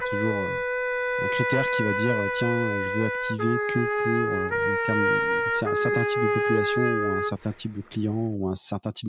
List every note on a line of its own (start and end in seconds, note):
0.00 3.39 B4
3.39 4.50 G#4
4.50 5.63 A#4
5.65 7.35 G#4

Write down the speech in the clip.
toujours un critère qui va dire tiens, je veux activer que pour une terme, un certain type de population ou un certain type de client ou un certain type